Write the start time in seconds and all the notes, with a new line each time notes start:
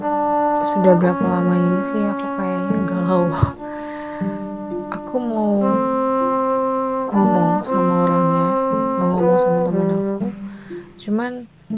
0.00 D4
1.04 C#4
3.56 D4
5.59 C4
7.13 D4
7.64 C4
9.18 B3
9.69 G3